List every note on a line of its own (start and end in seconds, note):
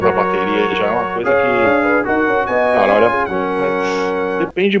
0.00 1.23 F#3
0.00 1.23 F#4
0.00 1.22 A#4
0.00 1.22 C#5
1.23 1.63 C#4
1.23 2.04 G#4
1.23 1.83 C#5
1.23 2.06 F5
1.63 2.04 D4
1.83 2.03 B4
2.04 2.27 D#4
2.04 2.86 F#4
2.04 2.47 A#4
2.04 2.46 F#5
2.27 2.47 C#4
2.46 2.88 B3
2.46 2.89 D#5
2.46 3.25 G#5
2.88 3.28 C#4
2.88 3.29 F4
2.88 3.09 C#5
3.09 3.30 G#4
3.25 4.51 F#3
3.25 4.51 C#4
3.25 4.48 F#5
3.32 4.51 A#4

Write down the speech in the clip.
da bateria já é uma coisa que Cara, olha, mas depende